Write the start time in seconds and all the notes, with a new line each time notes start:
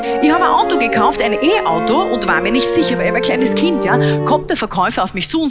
0.00 A#3 C#4 A#4 F#5
0.30 C4 D#4
0.56 C#4 F4 G#4 F5
0.85 G4 A#4
1.11 G#3 G#4 C5 D#5
1.41 F#4
1.65 A3 F4 F5
1.96 D#5
2.26 A#3 C#5
2.53 A#4
2.79 F3 C5
3.07 A4
3.24 D#4
3.35 G3 D4 A#4
3.62 G4
3.88 D3 A4
4.17 F#4